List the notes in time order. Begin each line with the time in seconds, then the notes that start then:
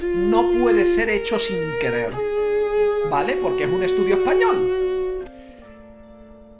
0.00 F4
1.05 A#4
2.12 G#4
3.12 F#4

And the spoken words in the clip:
No puede ser hecho sin querer. ¿Vale? Porque es un estudio español.